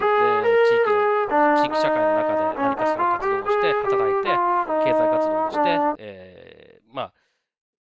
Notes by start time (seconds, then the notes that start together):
0.00 G#4
0.43 A#4
0.85 G#4
1.30 D4
1.70 D#4
2.55 C#4
2.78 D#4
2.98 F4
3.21 G4
3.45 G#4
3.84 G4
4.26 F4
4.67 D#4
5.53 D4